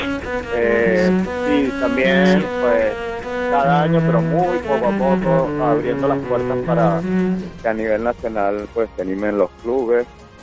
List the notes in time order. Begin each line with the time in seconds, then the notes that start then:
0.00 C#4
0.24 B3
0.43 A#3
0.62 G#3
0.85 F#3
1.24 B3
1.65 C#4
2.03 F#3
2.41 B3
2.82 A#3
3.23 B3
3.63 E3
4.44 B3
4.63 A3
4.85 G3
5.01 F#3
5.24 E3
5.43 D3
5.84 C#3
6.22 B2
6.66 E3
7.01 F#3